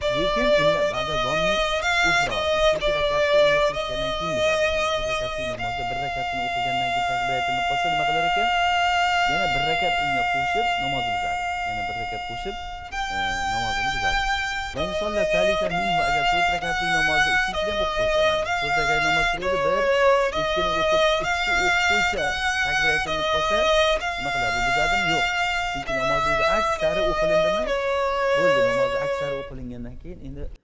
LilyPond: \new Staff \with { instrumentName = "violin" } { \time 4/4 \tempo 4 = 65 d''4 dis''4 f''8 dis''8 d''4 | dis''2 f''2~ | f''1~ | f''2 g''2 |
dis''4 f''4 fis''4 dis''4 | f''4 cis''4 dis''4 f''4 | fis''4 dis''4 f''2 | e''4 dis''4 cis''2 | }